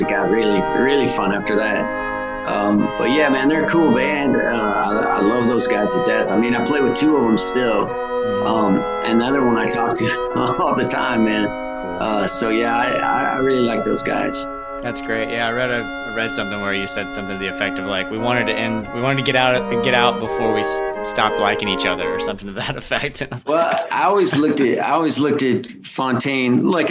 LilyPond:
<<
  \new Staff \with { instrumentName = "oboe" } { \time 4/4 \tempo 4 = 86 ais'2 gis'2 | c''4 ais'4 b'4 cis''4 | dis''4 fis''4~ fis''16 e''4 dis''8.~ | dis''16 e''4 cis''4 dis''8 e''8 fis''8.~ |
fis''4~ fis''16 e''2~ e''8.~ | e''4~ e''16 f''2~ f''8.~ | f''2 fis''4 f''4 | dis''4 cis''4 c''4 ais'8 c''16 cis''16 | }
  \new Staff \with { instrumentName = "flute" } { \time 4/4 g'2 dis'2 | gis'4 ais'4 gis'4 fis'4~ | fis'1~ | fis'16 gis'4 fis'2 gis'8.~ |
gis'1~ | gis'1~ | gis'1 | ais'4 g'4 gis'2 | }
  \new Staff \with { instrumentName = "trombone" } { \time 4/4 dis'2 c'2 | dis'2. cis'4 | b4 cis'2~ cis'16 b8.~ | b4~ b16 cis'4 b8 cis'8 dis'8.~ |
dis'4~ dis'16 cis'2~ cis'8.~ | cis'1~ | cis'2 dis'4 cis'4 | ais4 dis'2 f'8 cis'8 | }
  \new Staff \with { instrumentName = "bassoon" } { \time 4/4 dis2 gis,2 | gis4 g4 gis4 ais4 | b4 ais2~ ais16 b8.~ | b16 gis4 ais4 b4 c'8.~ |
c'4~ c'16 cis'2 cis8.~ | cis1~ | cis4 cis'4 c'4 cis'4 | g4 dis4 gis8 ais8 cis'8 ais8 | }
>>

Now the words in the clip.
It got really, really fun after that. Um, but yeah, man, they're a cool band. Uh, I, I love those guys to death. I mean, I play with two of them still, Mhm. um, and the other one I talk to all the time, man. cool. Uh, so yeah, I, I really like those guys. That's great. Yeah, I read a I read something where you said something to the effect of like we wanted to end, we wanted to get out and get out before we stopped liking each other or something to that effect. And I was like, Well, I always looked at I always looked at Fontaine like